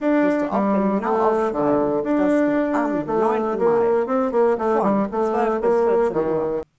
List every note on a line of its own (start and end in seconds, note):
0.00 0.51 D4
0.51 1.01 G3
1.02 1.52 A3
1.52 2.03 D3
2.03 3.05 D4
3.06 3.57 A3
3.58 4.06 A#3
4.06 4.31 C4
4.31 4.57 A#3
4.57 4.81 A3
4.81 5.07 G3
5.11 5.60 A3
5.60 6.11 A#3
6.12 6.63 D#3